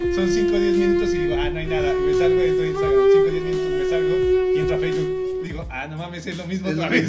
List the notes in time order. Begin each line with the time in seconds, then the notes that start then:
0.00 F4
1.65 F#4
2.74 G4
3.28 F#4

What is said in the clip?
Son 5 o 10 minutos y digo, ah, no hay nada. Y me salgo, entro a Instagram. 5 o 10 minutos me salgo y entro a Facebook. Digo, ah, no mames, es lo mismo Es lo otra vez.